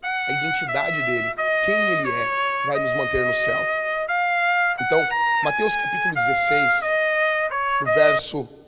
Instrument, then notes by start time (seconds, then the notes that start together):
trumpet
0.02 F#5
0.68 E5
1.37 D#5
2.04 C#5
2.73 D#5
4.08 F5
4.77 F#5
5.10 A#5
5.44 G#5
6.15 F5
6.81 D#5
7.50 C#5
7.85 D#5